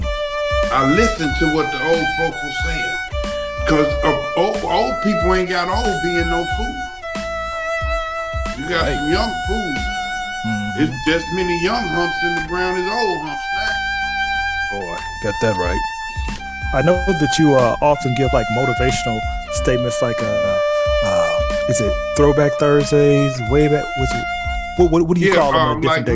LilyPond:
\new Staff \with { instrumentName = "violin" } { \time 4/4 \tempo 4 = 77 d''4 e''8 fis''8 g''4 fis''4 | d''2 e''4 fis''4~ | fis''4 e''2 fis''4~ | fis''2 a''4 g''4 |
a''4 g''2 a''4~ | a''4 g''2 f''4~ | f''4 d''2.~ | d''4 dis''4 f''2 | }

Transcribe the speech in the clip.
Mm. I listened to what the old folks were saying. Because old, old people ain't got old being no fool. You got Right. some young fools. Mhm. It's just many young humps in the ground as old humps now. Boy, got that right. I know that you uh, often give like motivational statements, like uh, uh, is it Throwback Thursdays? Way back was it? What, what, what do you yeah, call them? on um, different like days?